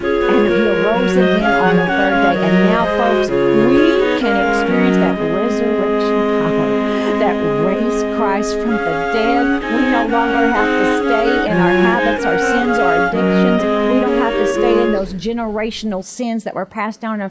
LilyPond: <<
  \new Staff \with { instrumentName = "clarinet" } { \time 4/4 \tempo 4 = 128 cis''2~ cis''8 dis''8 f''8 fis''16 gis''16 | fis''8 f''8 dis''2 cis''4~ | cis''4 f''4 dis''2~ | dis''1~ |
dis''2~ dis''8 f''4. | fis''8 gis''4 fis''2 f''8 | fis''8 gis''4. fis''4 f''4 | dis''2 cis''2 | }
  \new Staff \with { instrumentName = "clarinet" } { \time 4/4 gis'4 ais'4. c''8 cis''4~ | cis''2 c''4 gis'4~ | gis'4 ais'2 gis'4~ | gis'1~ |
gis'1~ | gis'4. ais'4 gis'4.~ | gis'8 cis''4 c''8 ais'4 gis'4 | ais'4 gis'4. g'8 gis'4 | }
  \new Staff \with { instrumentName = "viola" } { \time 4/4 f'2 fis'4 gis'4 | cis'4 ais'4 gis'8 fis'8 f'4~ | f'8 dis'8 cis'2 c'4~ | c'1~ |
c'2~ c'8 cis'4.~ | cis'8 dis'4 cis'4 dis'4 cis'8 | dis'8 f'4 dis'8 cis'2~ | cis'4 c'4 cis'8 dis'8 f'4 | }
  \new Staff \with { instrumentName = "cello" } { \time 4/4 cis'8 b8 ais8 gis8 fis4 cis'8 f8 | ais8 gis8 fis4 gis4 cis4 | cis'8 b8 ais8 gis8 fis4 gis4~ | gis1~ |
gis2~ gis8 cis'4.~ | cis'8 c'4 ais4 c'4 cis'8~ | cis'8 f8 fis8 gis8 ais8 c'8 cis'4 | fis4 gis4 ais4 gis4 | }
>>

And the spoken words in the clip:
and he arose again on the third day. And now, folks, we can experience that resurrection power that raised Christ from the dead. We no longer have to stay in our habits, our sins, our addictions. We don't have to stay in those generational sins that were passed down in our